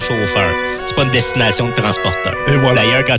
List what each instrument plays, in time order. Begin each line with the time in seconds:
0.00 cello B3 F#4, oboe B4, trumpet D5
0.77 cello A#3, oboe C#5, trumpet F#5
1.18 oboe B4
1.56 oboe C#5
1.95 trumpet E5
2.32 cello B3, oboe B4, trumpet D5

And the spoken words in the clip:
chauffeur. C'est pas une destination de transporteur. Et voilà. D'ailleurs, quand